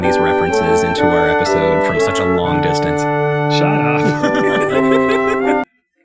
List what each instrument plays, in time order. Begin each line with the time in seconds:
0.00 tuba B3, trombone D4, horn G4, trumpet G5
0.48 trombone A3, tuba C#4, horn A4
0.97 tuba D4, trombone D4, trumpet F#5
1.45 tuba G3, horn B4, trumpet E5
1.92 tuba A3, trombone C#4, horn A4
2.42 tuba D3, trombone D4, trumpet F#5
4.20 tuba B3, horn G4, trumpet D5
4.69 tuba C4, trombone C4, trumpet E5
5.40 trombone D4, trumpet F5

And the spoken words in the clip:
these references into our episode from such a long distance. Shut up.